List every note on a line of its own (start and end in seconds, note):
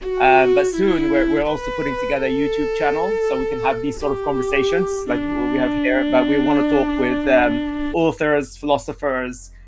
0.02 0.73 F#4
0.73 1.45 E4
1.45 2.16 B4
2.16 3.97 A4
4.01 5.06 G4
5.06 7.94 D4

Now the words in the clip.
Um, but soon we're, we're also putting together a YouTube channel so we can have these sort of conversations like mm-hmm. we have here. But we want to talk with um, authors, philosophers,